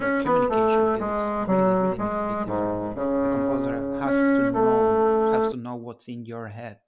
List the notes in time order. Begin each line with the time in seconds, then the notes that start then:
0.00 C#4
0.24 B3
0.49 A3
0.99 G#3
1.46 F#3
1.98 G#3
2.46 G#2
2.95 C#3
4.03 C#4
4.53 A3